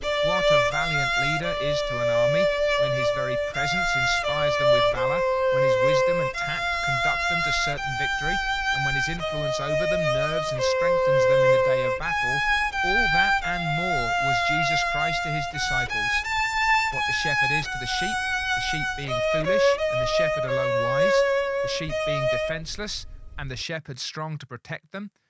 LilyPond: \new Staff \with { instrumentName = "violin" } { \time 4/4 \tempo 4 = 85 d''4 f''4 d''2~ | d''4 f''4 d''4 c''4~ | c''4 f''2 g''4~ | g''4 dis''2 c''4~ |
c''4 gis''4 g''4 f''4~ | f''2 fis''8 gis''8 a''4 | gis''4 fis''2 dis''8 cis''8 | dis''4 cis''2 dis''4 | }